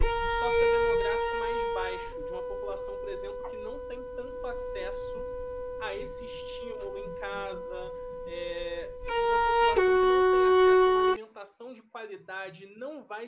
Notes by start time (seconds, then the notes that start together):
0.01 A#4
2.11 B4
9.08 A#4
9.77 F#4